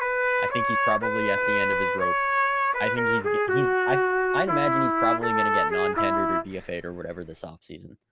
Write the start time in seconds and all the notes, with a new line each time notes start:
0.00 B4
0.50 C#5
1.01 B4
1.99 C#5
2.74 B4
2.96 A#4
3.24 G#4
3.48 F#4
4.47 E4
5.22 A4
5.70 G#4
5.96 E4